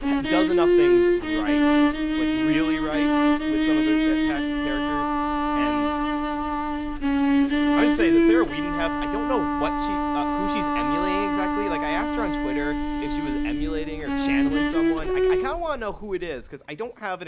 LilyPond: \new Staff \with { instrumentName = "viola" } { \time 4/4 \tempo 4 = 124 cis'8 dis'8 f'4. dis'8 d'4 | dis'2 d'4 dis'4~ | dis'4 d'2.~ | d'2~ d'8 cis'4 d'8~ |
d'8 e'4 d'2~ d'8~ | d'1~ | d'1~ | d'4 cis'4 d'8 e'8 fis'4 | }